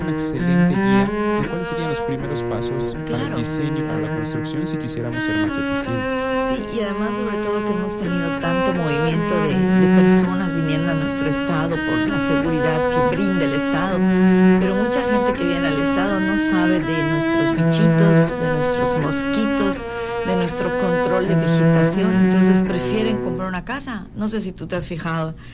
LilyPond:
\new Staff \with { instrumentName = "cello" } { \time 4/4 \tempo 4 = 82 dis8 f8 g8 gis8 ais4 ais,4 | dis2. dis'8 cis'8 | c'4 gis2 cis'8 c'8 | ais8 gis8 fis4 cis'2 |
dis'8 cis'8 b4 cis'4 fis4 | b4 cis'4 dis'4 e'4 | e4 b4 cis'4 ais4 | b4 e4 fis4 b,4 | }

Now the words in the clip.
una excelente guía de cuáles serían los primeros pasos para Claro, el diseño y para claro. la construcción si quisiéramos ser más eficientes. Sí, y además sobre todo que hemos tenido tanto movimiento de, de personas viniendo a nuestro estado por la seguridad que brinda el estado, pero mucha gente que viene al estado no sabe de nuestros bichitos, de nuestros mosquitos, de nuestro control de vegetación, entonces prefieren comprar una casa. No sé si tú te has fijado,